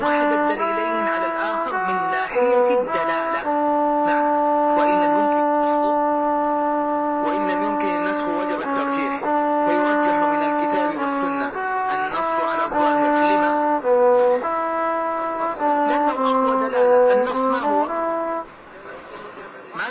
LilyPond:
\new Staff \with { instrumentName = "trombone" } { \time 4/4 \tempo 4 = 104 d'4 e'2 fis'4 | b4 e'4 d'2~ | d'1~ | d'2. cis'4 |
d'2. cis'4 | fis'4 e'4 d'2 | b4 e'2 d'4 | c'4 b4 c'8 d'8 e'4 | }